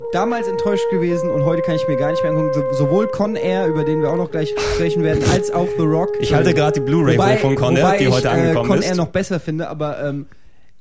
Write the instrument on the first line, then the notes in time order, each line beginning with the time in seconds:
horn
0.00 A#4
1.07 C5
3.22 A#4
4.29 G#4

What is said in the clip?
damals enttäuscht gewesen und heute kann ich mir gar nicht mehr angucken. So, sowohl Con Air, über den wir auch noch gleich sprechen werden, als auch The Rock. Ich halte gerade die Blu-ray von Conner, wobei die ich, heute angekommen äh, Con ist. Air noch besser finde, aber ähm,